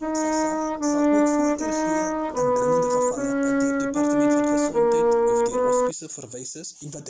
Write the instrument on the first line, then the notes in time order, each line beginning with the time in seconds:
bassoon
0.00 D#4
0.79 D4
1.58 D#4
2.33 B3
3.15 C#4
3.93 D4
4.73 A#3
5.50 B3